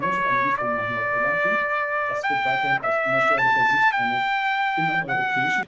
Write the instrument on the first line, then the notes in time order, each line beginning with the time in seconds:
trumpet
0.00 C#5
0.57 D5
2.23 G5
2.82 E5
3.37 A5
3.92 G5
5.07 F#5